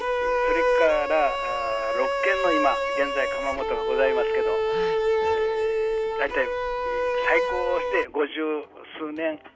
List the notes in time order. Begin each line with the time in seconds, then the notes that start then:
0.00 B4
0.89 C#5
3.59 A4
6.30 B4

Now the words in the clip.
えーそれからあー6軒の今現在窯元がございますけど、えはい。えー、大体 えー再興して50数年